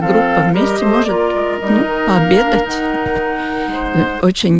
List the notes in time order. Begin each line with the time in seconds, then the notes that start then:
0.00 F3 C4 A4 F5
0.52 G3 G4 A#4 D#5
0.80 A3 C5
1.04 A#3 F4 A#4 D5
1.34 G#3
1.59 G3 D#4 D#5
1.85 D#3
2.13 A#3 F5
2.39 D4
2.62 D#3 D#4 F#5
3.67 G#3 C5